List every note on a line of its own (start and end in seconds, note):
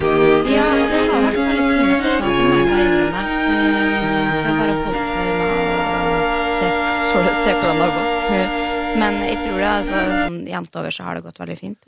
0.00 0.45 D#3
0.00 0.45 A#3
0.00 0.44 G4
0.00 1.33 D#5
0.44 0.66 G#3
0.44 0.67 C4
0.44 1.78 G#4
0.66 0.88 A#3
0.66 0.89 C#4
0.89 1.11 C4
0.89 1.10 D#4
1.10 1.33 G#3
1.10 1.32 C4
1.33 1.98 C#4
1.33 2.23 C#4
1.33 1.99 F5
1.80 2.02 C#5
1.98 2.21 D#4
1.98 2.21 C5
1.98 2.21 F#5
2.21 2.68 C#3
2.21 3.10 F4
2.21 2.66 C#5
2.21 3.14 G#5
2.67 3.12 D4
2.67 10.28 A#4
3.10 4.89 D#4
3.10 4.01 D#4
3.10 4.92 G5
4.02 4.91 D#3
4.92 9.87 A#3
4.92 10.29 D4
4.92 9.84 F5
9.86 10.06 D#4
9.86 10.08 G5
10.06 10.28 D4
10.06 10.29 F5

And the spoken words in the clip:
Ja, det har vært veldig skummelt, altså. Det må jeg bare innrømme. Um, så jeg bare holdt meg unna og, og se, så se hvordan det har gått. Men jeg tror det, altså, sånn jevnt over så har det gått veldig fint.